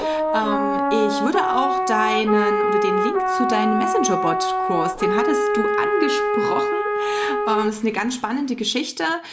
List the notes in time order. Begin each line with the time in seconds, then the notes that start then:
0.00 D#4
0.42 C#4
1.32 F#4
2.26 G#4
3.14 F#4
5.00 G#4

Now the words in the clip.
Ähm, ich würde auch deinen oder den Link zu deinem Messenger-Bot-Kurs, den hattest du angesprochen. Ähm, das ist eine ganz spannende Geschichte.